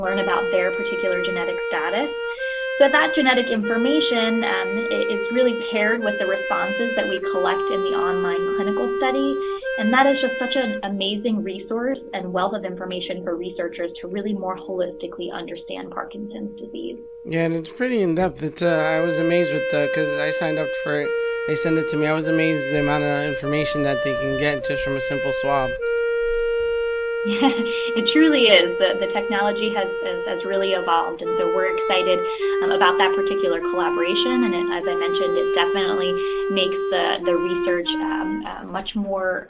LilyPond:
\new Staff \with { instrumentName = "clarinet" } { \time 4/4 \tempo 4 = 50 ais'2 c''4 ais'4~ | ais'4 c''4 g'2 | c''4 ais'2.~ | ais'2.~ ais'8 c''8~ |
c''4. ais'4 c''4 d''8~ | d''8 c''4 ais'2~ ais'8~ | ais'2 a'4 g'4 | f'4 g'2 f'8 dis'8 | }